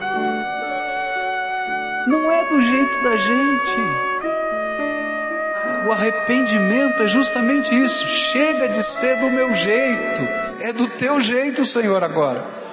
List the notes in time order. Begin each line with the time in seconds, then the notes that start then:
0.00 F#5
2.10 C#5
4.20 D#5
8.94 E5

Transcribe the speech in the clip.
Não é do jeito da gente. O arrependimento é justamente isso. Chega de ser do meu jeito, é do teu jeito, Senhor, agora.